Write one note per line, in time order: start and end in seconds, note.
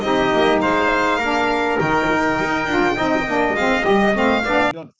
0.00 0.32 C4
0.00 1.21 D#4
0.00 0.61 G4
0.00 0.59 D#5
0.32 0.62 A#3
0.61 1.19 G#3
0.61 1.18 C5
0.61 1.78 F5
1.18 1.77 A#3
1.18 1.79 D4
1.18 2.94 A#4
1.79 2.39 D#3
1.79 2.67 D#4
1.79 3.55 G5
2.39 2.66 D#4
2.66 2.95 D4
2.66 2.95 F4
2.95 3.27 C4
2.95 3.24 D#4
2.95 4.43 D#5
3.27 3.53 A#3
3.27 3.56 D4
3.53 3.83 G#3
3.53 3.82 C4
3.53 3.84 F5
3.82 4.15 G3
3.82 4.12 G4
3.82 4.16 D#5
4.13 4.44 A3
4.13 4.42 C4
4.13 4.71 F5
4.44 4.71 B3
4.44 4.71 D4
4.44 4.71 D5